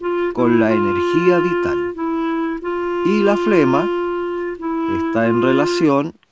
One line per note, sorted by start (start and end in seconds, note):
0.00 0.33 F4
0.34 0.66 E4
0.66 1.94 F4
1.94 2.59 E4
2.61 4.57 F4
4.58 5.21 E4
5.21 5.86 F4